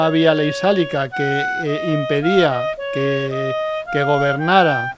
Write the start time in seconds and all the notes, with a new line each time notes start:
0.00 C#5
1.11 F#5
1.65 D#5
2.21 F5
2.47 D#5
2.77 C#5
3.30 D#5
3.85 F5
4.38 G5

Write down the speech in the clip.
había ley sálica que eh, impedía que, gobernara